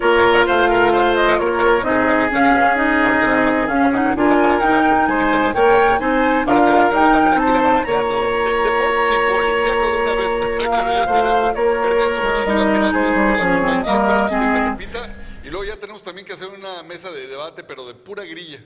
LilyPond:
<<
  \new Staff \with { instrumentName = "flute" } { \time 4/4 \tempo 4 = 130 cis''4 f''4. dis''8 cis''4 | dis''4 f''4 dis''2 | f''8 fis''8 gis''4 g''4 gis''4 | g''4 gis''4 f''4 g''4 |
a''4 ais''2.~ | ais''2. f''4~ | f''4 cis''2 dis''4 | c''4 cis''4 dis''2 | }
  \new Staff \with { instrumentName = "oboe" } { \time 4/4 ais'4 c''8 ais'8 c''4 ais'4 | gis'1~ | gis'4 ais'2 c''4 | cis''4 c''4 ais'2 |
c''4 cis''2.~ | cis''2. ais'4 | c''4 ais'2. | gis'2 ais'4 gis'4 | }
  \new Staff \with { instrumentName = "clarinet" } { \time 4/4 f'1 | dis'4 cis'4 dis'2 | cis'8 dis'8 f'4 dis'2 | ais'4 dis'4 f'4 dis'4~ |
dis'4 f'2.~ | f'1~ | f'2. dis'4~ | dis'4 cis'8 c'8 ais4 c'4 | }
  \new Staff \with { instrumentName = "bassoon" } { \time 4/4 ais4 a2 ais4 | c'4 cis'2 c'4 | cis'4 d'4 dis'4 gis4 | ais4 c'4 d'4 dis'4 |
c'4 ais2.~ | ais1 | a4 ais4. gis8 g4 | gis8 g8 f4 g4 gis4 | }
>>